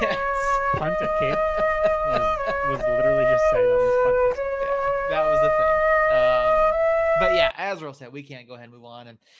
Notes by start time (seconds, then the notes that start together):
0.00 C#5
0.81 D#5
2.37 C#5
2.79 D#5
3.54 B4
4.35 C#5
5.13 D#5
6.71 E5